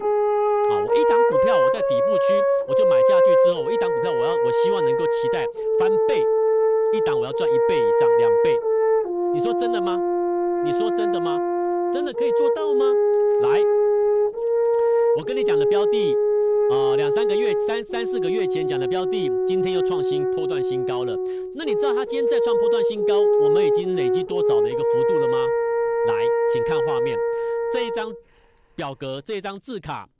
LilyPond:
\new Staff \with { instrumentName = "horn" } { \time 4/4 \tempo 4 = 68 gis'4 ais'8 c''8 cis''4 c''4 | ais'2~ ais'16 a'4.~ a'16~ | a'16 ais'4. a'8 f'4.~ f'16~ | f'4.~ f'16 ais'8 gis'4.~ gis'16~ |
gis'16 ais'4 gis'2~ gis'8.~ | gis'16 fis'2.~ fis'8.~ | fis'8 gis'8 ais'4 gis'4 fis'8 gis'8 | ais'1 | }